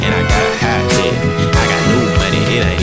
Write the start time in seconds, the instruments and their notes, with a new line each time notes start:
0.00 cello A3, clarinet A4, viola C5, violin F#5
0.55 cello B3, clarinet F#4, viola B4, violin D#5
1.13 cello E3, clarinet G#4, violin E5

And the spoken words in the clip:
and I got a high tech. I got new money, it ain't